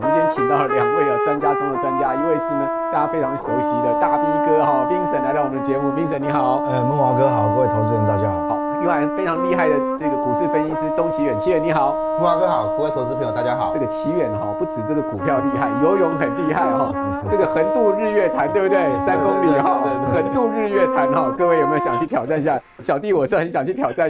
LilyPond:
\new Staff \with { instrumentName = "trombone" } { \time 4/4 \tempo 4 = 87 dis'8 g'8 gis'4 g'8 f'8 e'4~ | e'4 d'2. | cis'4 d'2.~ | d'4. c'4 d'4 dis'8~ |
dis'1~ | dis'2 cis'2 | c'8 cis'8 dis'2 cis'4~ | cis'2 c'4 f'4 | }